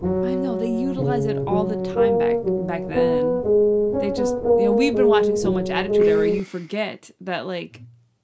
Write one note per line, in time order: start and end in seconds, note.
0.02 0.99 F#3
0.99 1.48 C#3
1.49 1.95 F#3
1.95 2.44 A#3
2.44 2.93 F#3
2.94 3.43 B3
3.43 3.92 G#3
3.92 4.17 C#4
4.17 4.42 B3
4.44 4.93 A#3
4.93 5.42 G#3
5.43 5.88 F#3
5.88 6.37 G#3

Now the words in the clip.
I know they utilize it all the time back back then. they just you know we've been watching so much Attitude Era, you forget that like